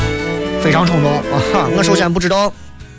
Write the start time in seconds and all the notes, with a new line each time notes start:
0.00 D3 D4 A4 F#5
0.20 E3
0.39 F#3 D5
0.62 C4
0.82 G#3 B3 B4 E5
1.03 D5
1.22 A3 C4 E4 C5
1.45 D4 A4
1.64 E3 E4 B4
1.86 G#4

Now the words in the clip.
非常冲动啊！我首先不知道，